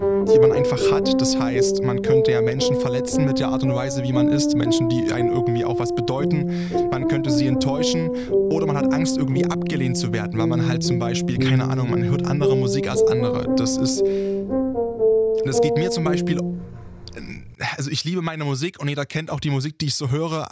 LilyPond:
\new Staff \with { instrumentName = "tuba" } { \time 4/4 \tempo 4 = 116 g8 a8 b8 g8 c'4 g4 | a4 b4 c'4 cis'4 | d'4 e'4 f'2 | f4 f'8 e'8 d'8 c'8 b4 |
g4 c'4 f2 | e4 f4 c4 f4 | g4 a8 b8 c'4 g4 | c'8 ais8 a4 ais4 f4 | }